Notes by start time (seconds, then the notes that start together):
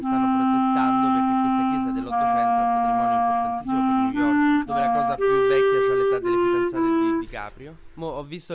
0.00 C4
2.07 A#3
3.64 C4
4.12 D4
4.65 A#3
5.17 G4
6.21 F4
6.71 E4